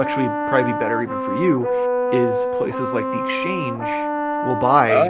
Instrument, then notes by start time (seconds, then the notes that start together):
trombone
0.00 D4
1.06 C4
1.61 B3
2.70 C4
3.80 D4